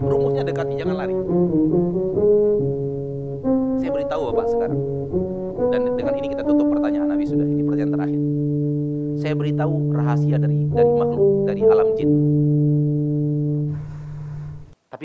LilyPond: \new Staff \with { instrumentName = "tuba" } { \time 4/4 \tempo 4 = 140 cis2 fis4 f8 dis8 | f8 fis8 gis4 cis2 | c'4 cis'4 ais4 cis4 | fis4 b4 cis'4 d'4~ |
d'4 d2.~ | d1~ | d4 ais4 g4 a4 | d1 | }